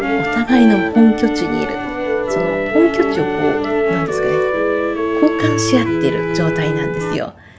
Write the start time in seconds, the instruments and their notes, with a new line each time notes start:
0.00 tuba A3, viola C#4, horn A4, trumpet F5
0.24 viola D4
0.46 tuba C#4, viola E4, trumpet G5
0.92 tuba D4, viola D4, trumpet F#5
1.58 tuba C#4
1.83 tuba B3, horn B4
2.05 tuba A3
2.26 tuba G3, trumpet E5
2.69 tuba A3, viola C#4, horn A4
2.94 tuba G3
3.14 tuba F#3, viola D4, trumpet F#5
3.39 tuba G3
3.62 tuba A3, trumpet E5
3.84 viola C#4
4.07 viola F#4, horn B4, trumpet D5
4.52 tuba G#3, viola E4
4.95 tuba A3, horn A4, trumpet C#5
5.40 tuba A2
5.85 tuba E3, horn G#4, trumpet B4
7.00 viola D4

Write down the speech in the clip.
お互いの本拠地にいるその本拠地をこう何ですかね交換し合っている状態なんですよ。